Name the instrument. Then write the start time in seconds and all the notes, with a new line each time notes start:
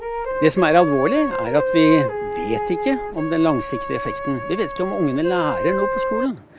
flute
0.00 A#4
0.25 C5
0.55 C#5
1.31 C5
1.44 A#4
1.57 C5
2.08 G#4
3.16 C#5
5.23 C5